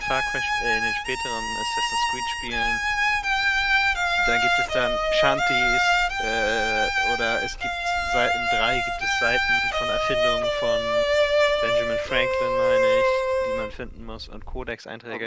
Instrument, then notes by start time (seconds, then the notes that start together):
violin
0.00 G#5
1.04 A#5
2.50 G#5
3.22 G5
3.94 F5
4.69 D#5
5.38 F5
6.09 G5
7.60 F5
9.00 G5
9.72 D#5
10.43 D5
12.09 C5